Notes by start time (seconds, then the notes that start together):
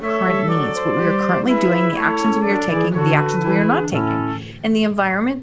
0.00 A3 A4 C#5 E5
0.25 G3
0.46 F#3 D5
0.74 C5
0.95 G3 G4
1.45 G#3 E4 B4 E5
1.95 A3 A4 C#5
2.20 C#4
2.41 F#3 D4 D5
2.66 E3 E4 G#4
2.92 D3 F#4 A4 C#5
3.16 B4
3.39 E3 E4
3.65 G#4
3.78 D4
3.90 A2 C#4 E4 A4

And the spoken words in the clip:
current needs, what we are currently doing, the actions we are taking, the actions we are not taking, and the environment